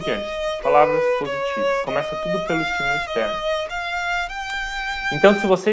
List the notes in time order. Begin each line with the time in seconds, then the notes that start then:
0.00 D#5
0.62 B4
1.25 C#5
1.86 D#5
2.48 F5
3.07 D#5
3.69 F5
4.29 G5